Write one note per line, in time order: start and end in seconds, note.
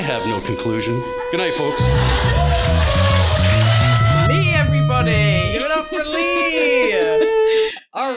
0.00 0.41 A#4
0.41 2.84 B4
2.84 3.25 C#5
3.25 3.64 D#5
3.64 4.43 E5
4.43 6.05 D#5
6.11 6.51 C#5
6.52 6.91 B4
6.91 7.71 A4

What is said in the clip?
have no conclusion. Good night, folks. Lee, everybody. Give it up for Lee. All